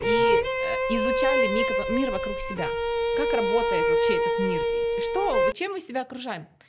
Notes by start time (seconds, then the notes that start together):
0.02 A#4
0.43 C5
2.56 A#4
5.31 C5